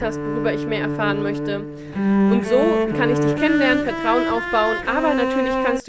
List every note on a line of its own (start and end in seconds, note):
0.00 1.93 D3
1.95 2.43 G3
2.44 2.91 A3
2.91 3.37 D3
3.37 3.85 D4
3.88 4.35 E4
4.35 4.83 F4
4.86 5.80 C4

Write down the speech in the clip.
hast, worüber ich mehr erfahren möchte. Und so kann ich dich kennenlernen, Vertrauen aufbauen, aber natürlich kannst